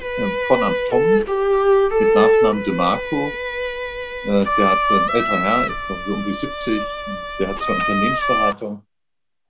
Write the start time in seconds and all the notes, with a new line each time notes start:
0.00 B4
0.91 A4
1.27 G4
1.90 A4
2.52 B4
4.45 D5
5.08 E5
5.68 D5
7.60 D#5
8.20 D5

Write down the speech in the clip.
äh, Vornamen Tom, mit Nachnamen DeMarco. Äh, der hat ein älterer Herr, ich glaube so um die 70, der hat zwei Unternehmensberatungen